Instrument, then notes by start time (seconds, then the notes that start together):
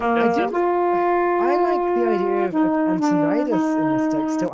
saxophone
0.00 A#3
0.51 F4
2.50 D#4
2.99 D4
3.48 D#4